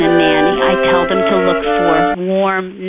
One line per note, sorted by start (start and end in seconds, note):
0.00 0.54 B3
0.00 1.08 G4
0.00 0.55 D5
0.00 0.54 G5
0.54 1.09 C4
0.54 1.08 C5
0.54 1.62 E5
1.08 1.63 C#4
1.08 1.35 A4
1.08 1.62 E5
1.35 1.61 A#4
1.61 2.14 D4
1.61 2.14 A4
1.61 2.14 D5
1.61 2.14 F5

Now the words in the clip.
a nanny. I tell them to look for warm,